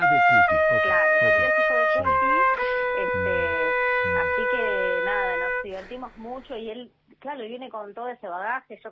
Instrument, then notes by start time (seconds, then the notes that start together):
trumpet
0.00 F5
0.47 D#5
2.05 C5
2.57 B4